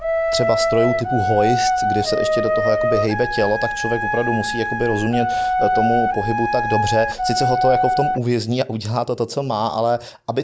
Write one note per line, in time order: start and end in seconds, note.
0.00 1.02 E5
1.02 2.04 F#5
2.04 3.06 D#5
3.07 5.11 G#5
5.11 6.11 F#5
6.11 7.13 G#5
7.16 8.17 F#5